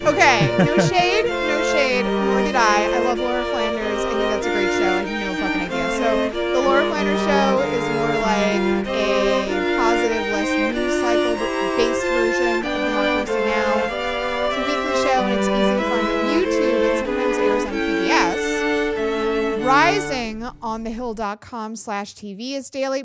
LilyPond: <<
  \new Staff \with { instrumentName = "violin" } { \time 4/4 \tempo 4 = 95 d''4. dis''8 f''4 dis''4~ | dis''4 d''4 dis''4 f''4 | g''4 f''8 dis''8 d''4 dis''4 | f''2 dis''4 f''4 |
g''4 ais''2 a''4 | g''4 f''2 e''4 | d''4 e''4 c''4 b'4 | g''4 fis''4 e''4 fis''4 | }
  \new Staff \with { instrumentName = "violin" } { \time 4/4 ais'2 c''4 ais'4 | c''4 ais'2.~ | ais'4 c''4 ais'2~ | ais'2 c''4 ais'4~ |
ais'8 c''8 d''4 c''2 | d''4 c''4 d''4. c''8 | b'2 a'4 gis'4 | a'1 | }
  \new Staff \with { instrumentName = "viola" } { \time 4/4 f'2. g'4 | f'2 g'4 f'4 | dis'8 d'8 c'4 f'4 g'4 | gis'4 g'8 f'8 g'4 f'4 |
dis'4 f'4 g'4 f'4 | d'4 a'4 g'2~ | g'4 e'2 d'4 | e'4 d'4 cis'4 d'4 | }
  \new Staff \with { instrumentName = "cello" } { \time 4/4 ais,4 ais4 a4 g4 | a4 ais4 c'4 d'4 | dis'4 a4 ais8 gis8 g4 | d4 g4 c'4 d'4 |
dis'4 d'4 e'4 f'4 | b4 a4 b4 c'4 | g4 gis4 a4 b4 | cis'4 d'4 a4 d4 | }
>>